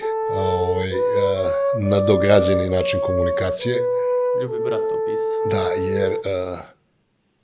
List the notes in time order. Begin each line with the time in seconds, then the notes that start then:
0.00 A4
0.90 B4
1.35 C#5
1.82 D5
2.67 C#5
3.59 B4
4.47 A4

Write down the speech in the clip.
ovaj, a, nadograđeni način komunikacije. Ljubi brat opisao. Da, jer a,